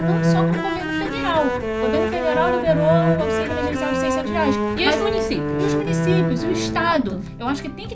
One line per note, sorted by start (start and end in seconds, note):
0.00 0.53 E3
0.56 0.80 E4
0.80 1.06 D#4
1.08 1.35 C#4
1.37 1.60 B3
1.60 2.12 A3
2.12 2.65 B3
2.66 3.20 E3
3.20 3.46 A3
3.46 3.73 B3
3.73 4.24 C4
4.24 4.77 G#3
4.79 5.32 A3
5.32 5.85 D3
5.85 6.37 E3
6.37 6.90 A2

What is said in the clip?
não só como governo federal. O governo federal liberou o auxílio emergencial de 600 reais. E os municípios? E os municípios, e o estado. Eu acho que tem que